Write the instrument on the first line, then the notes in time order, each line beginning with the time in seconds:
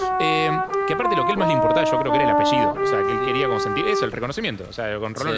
trombone
0.00 F#4
0.70 G4
1.02 F4
1.38 D#4
2.06 D4
2.75 G4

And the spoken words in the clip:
Eh, que aparte lo que él más le importaba, yo creo que era el apellido. O sea, que él quería como sentir eso, el reconocimiento. O sea, con Rolón Sí.